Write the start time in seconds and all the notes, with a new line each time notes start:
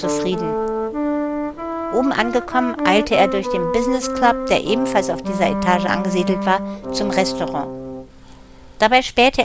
0.00 D3
0.30 A3
0.91 D4
1.56 E4
2.16 F4
2.49 E4
2.76 D4
3.10 C4
3.41 B3
4.00 C4
4.63 C3
5.23 G3
6.81 C3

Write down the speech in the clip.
zufrieden. Oben angekommen, eilte er durch den Business Club, der ebenfalls auf dieser Etage angesiedelt war, zum Restaurant. Dabei spähte